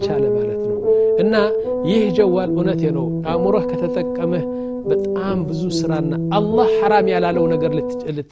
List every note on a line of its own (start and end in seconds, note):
0.00 0.81 G#3
0.83 1.64 A3
1.64 2.43 B3
2.43 3.24 E3
3.27 4.84 B3
4.84 5.25 G3
5.29 5.68 F#3
5.68 6.49 E3
6.50 7.31 A3
7.32 8.08 B3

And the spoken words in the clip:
ቻለ ማለት ነው። እና ይህ ጀዋል እውነቴ ነው። አእምሮህ ከተጠቀምህ በጣም ብዙ ስራና አላህ ሐራም ያላለው ነገር